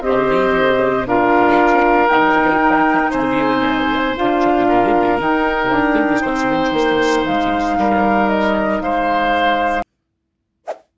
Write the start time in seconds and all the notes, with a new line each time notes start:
0.00 C4 G4 C5 D#5
1.05 D4 F4 A#4 F5
2.07 D#4 G5
3.10 C4 C5 G#5
4.15 D4 F4 F5
4.68 A#4
5.19 D#4 G5
5.70 D4
6.21 C4 C5
6.72 A#3
7.26 G#3 F5
7.77 G3 A#4
8.29 D#5
8.81 G#3 C5 F5